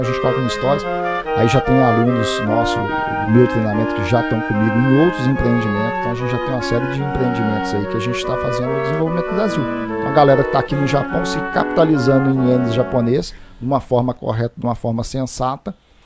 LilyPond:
<<
  \new Staff \with { instrumentName = "flute" } { \time 4/4 \tempo 4 = 146 dis''2 f''4 g''4 | f''4 dis''4 f''4 g''4 | gis''2 g''2 | gis''2 a''4 gis''4~ |
gis''4 fis''2 cis''4 | d''4 e''4 d''2 | cis''4 b'4 cis''4 a'4 | gis'2 fis'2 | }
  \new Staff \with { instrumentName = "oboe" } { \time 4/4 c''2~ c''8 d''8 dis''4 | d''4 c''4 ais'2 | c''4 ais'2 c''4~ | c''4 cis''2 dis''4 |
cis''8 b'8 ais'2. | b'4 cis''4 b'2 | a'2 gis'4 fis'4~ | fis'4 f'4 cis'2 | }
  \new Staff \with { instrumentName = "clarinet" } { \time 4/4 g'4 gis'2 ais'4~ | ais'8 gis'8 g'4 f'4 dis'4~ | dis'4 f'4 dis'2~ | dis'4 gis'4. fis'4 f'16 dis'16 |
f'4 cis'2 fis'4~ | fis'4 g'4 fis'4 e'4~ | e'4 fis'4 cis'2 | d'4 cis'8 b8 a2 | }
  \new Staff \with { instrumentName = "bassoon" } { \time 4/4 c'8 ais8 gis8 g8 f4 dis4 | ais4 c'4 d'4 dis'4 | c'4 d'4 dis'4 c'4 | gis4 f4 fis4 b4 |
cis'4 fis2. | b4 ais4 b8 a8 gis4 | a4 dis4 f4 fis4 | b,4 cis4 fis,2 | }
>>